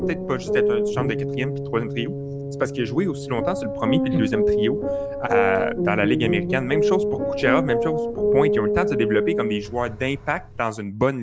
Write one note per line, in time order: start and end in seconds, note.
0.00 0.46 F#3
0.46 0.94 G#3
0.97 3.37 C#3
3.37 3.84 C#4
3.84 4.32 C4
4.32 4.80 G#3
4.81 5.29 C#4
5.29 5.76 A#3
5.76 5.99 F3
5.99 6.23 D#3
6.24 6.47 F3
6.47 6.69 F#3
6.69 7.17 G#3
7.18 7.42 C#4
7.43 7.67 C4
7.67 8.15 A#3
8.16 9.60 G#3